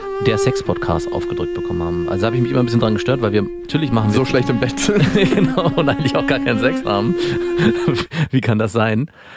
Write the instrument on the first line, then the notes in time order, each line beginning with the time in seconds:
viola
0.00 G4
0.64 F4
3.69 C#4
4.95 C4
5.59 C#4
6.50 C4
6.82 F4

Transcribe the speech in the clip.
der Sex-Podcast aufgedrückt bekommen haben. Also da habe ich mich immer ein bisschen dran gestört, weil wir natürlich machen wir so schlecht im Bett sind. genau und eigentlich auch gar keinen Sex haben. Wie kann das sein?